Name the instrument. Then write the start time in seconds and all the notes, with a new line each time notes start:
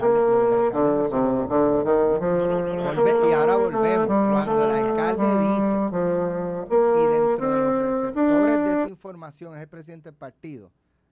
bassoon
0.00 A#3
0.72 D3
1.09 C3
1.48 D3
1.84 D#3
2.20 F3
2.95 A#3
3.72 A3
4.07 G3
4.45 A3
5.16 G3
5.91 F3
6.69 A#3
7.38 C4
8.14 D4